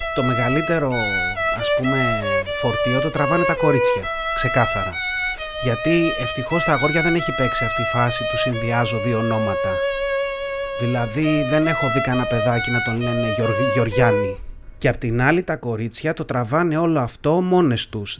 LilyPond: \new Staff \with { instrumentName = "violin" } { \time 4/4 \tempo 4 = 134 e''2 fis''4 e''8 d''8 | e''4 cis''8 d''4. cis''4 | b'4 e''2 fis''4 | dis''2~ dis''8 e''8 fis''4 |
e''2 dis''4 cis''4~ | cis''1~ | cis''4 dis''4 e''4 dis''4 | fis''4 dis''4 cis''4 b'4 | }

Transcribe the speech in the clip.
Το μεγαλύτερο ας πούμε φορτίο το τραβάνε τα κορίτσια, ξεκάθαρα. Γιατί ευτυχώς τα αγόρια δεν έχει παίξει αυτή η φάση του συνδυάζω δύο ονόματα. Δηλαδή δεν έχω δει κανένα παιδάκι να τον λένε Γεωργιάννη και απ' την άλλη τα κορίτσια το τραβάνε όλο αυτό μόνες τους.